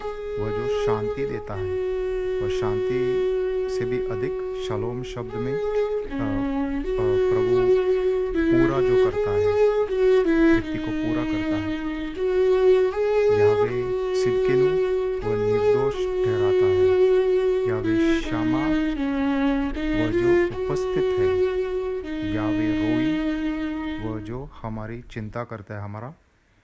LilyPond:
\new Staff \with { instrumentName = "viola" } { \time 4/4 \tempo 4 = 79 gis'2 fis'2~ | fis'2. gis'4 | cis'4 fis'2 e'8 fis'8 | gis'4 fis'8 e'8 dis'2 |
fis'4 gis'4 fis'2 | gis'4 fis'2~ fis'8 e'8 | dis'4 cis'4 dis'8 f'8 fis'4~ | fis'4 dis'2. | }